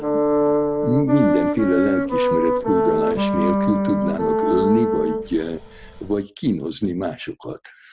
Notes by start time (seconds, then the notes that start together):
0.00 D3
1.06 D4
1.56 C#4
2.08 B3
2.63 A3
3.15 G3
4.17 A3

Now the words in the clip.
mindenféle lelkismeret fuldalás nélkül tudnának ölni, vagy, vagy kínozni másokat.